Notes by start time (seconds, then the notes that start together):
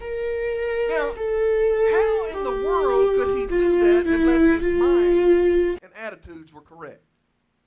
0.00 A#4
1.16 A4
2.33 G4
3.49 F4
4.05 E4
4.61 F4